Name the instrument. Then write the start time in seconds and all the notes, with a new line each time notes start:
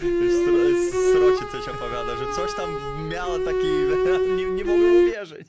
viola
0.01 F4
0.92 F#4
1.36 G#4
3.25 F#4
4.64 F4